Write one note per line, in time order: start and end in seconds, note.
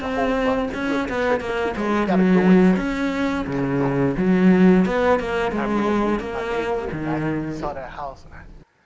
0.00 0.69 C4
0.73 1.08 C#4
1.08 1.40 B3
1.40 1.74 A#3
1.76 2.07 G#3
2.07 2.76 F#3
2.76 3.45 C#4
3.46 4.15 C#3
4.17 4.85 F#3
4.85 5.19 B3
5.19 5.51 A#3
5.51 6.19 G#3
6.19 6.88 A#3
6.92 7.61 D#3